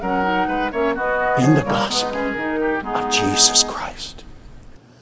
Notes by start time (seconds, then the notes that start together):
0.00 F#3 C#4 A#4 F#5
0.23 D#4
0.46 G#3 B4
0.71 A#3 C#4 C#5 E5
0.94 B3 F#4 D#5
1.41 F3 G#4 C#5
1.63 G3 A#3 A#4
1.88 G#3 B3 D#4 B4
2.12 C#4 G#4
2.30 D#3 A#4
2.38 D#4
2.60 G4
2.81 G#3 B3 D#4 G#4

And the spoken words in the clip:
in the gospel of Jesus Christ.